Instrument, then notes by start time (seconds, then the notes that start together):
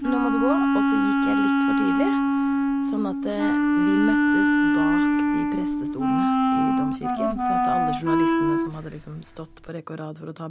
clarinet
0.00 C#4
3.36 D4
5.96 C4
6.99 B3
7.15 A3
7.34 B3
8.02 E4